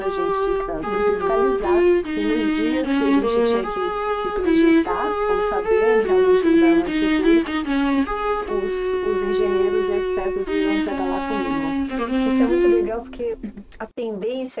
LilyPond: \new Staff \with { instrumentName = "viola" } { \time 4/4 \tempo 4 = 149 g'2 gis'4 g'4 | f'4 dis'2 cis'4 | ais4 gis'2 e'4 | gis'2 a'4 fis'4 |
e'4 dis'4 e'8 dis'8 cis'4 | gis'4 fis'2.~ | fis'2 dis'4 cis'4~ | cis'4. c'16 ais16 c'4 f'4 | }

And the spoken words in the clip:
agentes de trânsito uhum. fiscalizar e nos dias que a gente tinha que, que projetar ou saber realmente o lugar mais seguro, os, os engenheiros e arquitetos iam pedalar comigo. Isso é muito legal porque a tendência